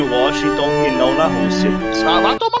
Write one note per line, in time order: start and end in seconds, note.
0.00 0.60 D4
0.00 0.29 F#4
0.00 1.81 D5
0.00 1.78 A5
0.29 0.59 G4
0.60 0.90 D3
0.60 0.91 A4
0.91 1.21 C#3
0.91 1.21 E4
1.21 1.80 F#3
1.21 1.49 C#4
1.49 1.78 D4
1.78 2.38 A3
1.78 2.38 E4
1.78 2.38 C#5
1.78 2.38 G5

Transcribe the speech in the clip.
Washington e não na Rússia. Ah, vai tomar